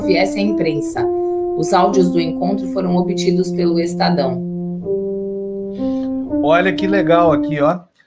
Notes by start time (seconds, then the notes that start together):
0.00 D4
0.45 E4
0.97 F4
1.90 C4
2.89 F3
4.83 G3
5.77 C4
6.29 D4
6.78 D#4
7.27 D4